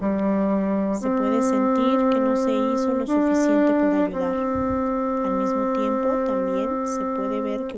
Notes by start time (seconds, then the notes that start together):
0.00 G3
1.00 C4
3.07 D4
4.12 C4